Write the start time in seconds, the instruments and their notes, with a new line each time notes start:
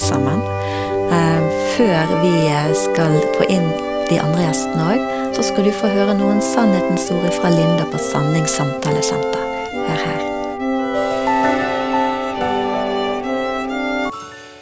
0.00 tuba G2, horn D4, saxophone G4, violin B4
0.87 tuba G3
1.34 violin C5
1.75 tuba F#3, saxophone A4, violin D5
2.63 tuba G3, saxophone G4, violin B4
3.09 tuba A3, violin C5
3.50 tuba B3, violin D5
4.41 tuba C4, violin E5
4.86 horn C4
5.30 tuba G3, violin D5
5.75 horn B3
6.17 tuba C4, horn E4, violin C5
7.05 tuba B3, horn D4, violin D5
7.91 tuba A#3, horn C4, violin E5
8.82 tuba A3, saxophone A4, violin F5
9.71 tuba B3, horn D4, saxophone G4
10.58 tuba C4, horn C4, violin E5
12.34 horn G3, tuba B3, violin D5
13.20 horn C4, tuba C4, violin E5
13.69 horn D4, violin F5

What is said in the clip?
sammen. Uh, før vi eh, skal få inn de andre gjestene òg, så skal du få høre noen sannhetens ord fra Linda på Sanning samtalesenter. Hør her.